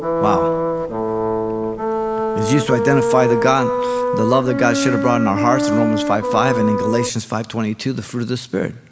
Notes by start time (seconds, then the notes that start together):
0.00 E3
0.88 A2
1.77 A3
2.66 A#3
3.55 B3
4.44 C#4
5.33 D4
6.20 B3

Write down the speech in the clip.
Wow. It's used to identify the God the love that God should have brought in our hearts in Romans 5 5 and in Galatians 5 22, the fruit of the Spirit,